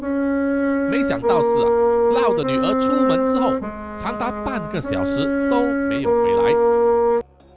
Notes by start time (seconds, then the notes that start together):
0.00 C#4
1.22 A#3
2.41 C4
3.61 G#3
4.82 C#4
6.03 A#3